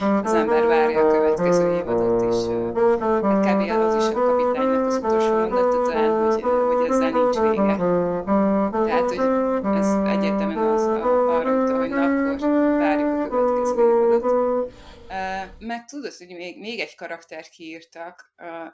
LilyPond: \new Staff \with { instrumentName = "bassoon" } { \time 4/4 \tempo 4 = 131 g8 a8 ais4 dis4 f4 | ais,2 ais8 a8 g4 | a4 b4 c'4 a4 | b4 a4 b4 c'8 b8 |
a8 g8 f4 g4 a8 b8 | c'4 g2 a4 | b4 c'4 cis'4 d'4~ | d'4 b4 ais4 b4 | }